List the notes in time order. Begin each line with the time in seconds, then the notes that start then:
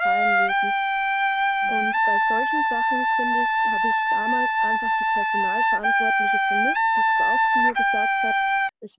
0.00 F5
0.48 G5
1.93 A5
5.83 G5
6.74 A5
7.75 G5